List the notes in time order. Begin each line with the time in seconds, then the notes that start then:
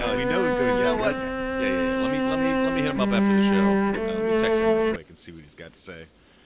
0.00 B3
1.00 C4
2.95 G3
3.96 A3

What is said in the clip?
guy. Oh, we yeah. know Joey's You got know a what? goat guy. Yeah, yeah, yeah. Let me let me let me hit him up after the show. Uh, let me text him real quick and see what he's got to say.